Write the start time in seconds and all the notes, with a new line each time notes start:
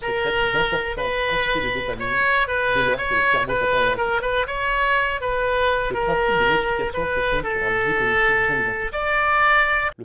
0.01 A#4
0.96 B4
1.99 C#5
2.47 B4
2.97 C#5
3.48 B4
3.97 A#4
4.21 B4
4.47 C#5
5.20 B4
5.93 A#4
6.93 B4
7.43 A4
8.92 D5